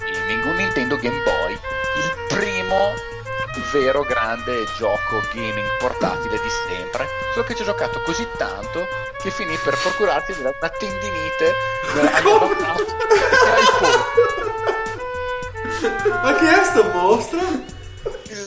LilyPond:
\new Staff \with { instrumentName = "oboe" } { \time 4/4 \tempo 4 = 112 a'2 ais'4 c''4 | ais'2 c''8 dis''4 d''8 | dis''4 d''4 c''4 ais'4~ | ais'4 c''4 ais'2 |
c''4 cis''2. | c''2. d''4 | a'4 b'4 cis''4 a'4 | b'4 a'8 g'8 f'2 | }